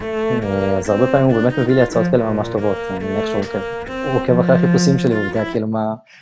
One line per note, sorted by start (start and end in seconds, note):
0.00 0.42 A3
0.42 0.85 A#3
0.86 1.29 C4
1.31 1.50 D4
1.50 1.69 D#4
1.69 1.91 F4
1.93 2.15 F3
2.16 2.58 A#2
2.58 3.01 A#3
3.01 3.44 A3
3.44 3.86 A#3
3.87 4.27 C4
4.27 5.11 F3
5.11 5.33 F4
5.37 5.56 E4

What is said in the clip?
אז הרבה פעמים הוא באמת מביא לי הצעות כאלה ממש טובות, אני מניח שהוא עוקב אחרי החיפושים שלי, הוא יודע כאילו מה,